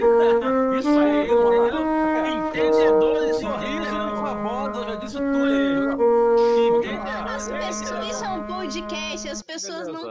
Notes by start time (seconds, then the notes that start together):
0.00 A#3
0.41 C4
0.83 D4
1.27 A#3
1.71 D#4
2.54 D#3
3.42 G#3
5.12 C#4
5.97 A#3
6.85 G#3